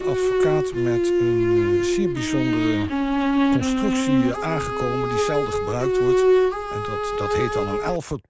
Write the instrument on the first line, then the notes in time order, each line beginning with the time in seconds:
viola
0.00 F#4
0.73 F4
2.15 D#4
2.89 C#4
3.59 C4
4.32 G#4
5.80 F#4
6.51 G#4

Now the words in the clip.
advocaat met een uh, zeer bijzondere constructie aangekomen... die zelden gebruikt wordt... En dat, dat heet dan een Alford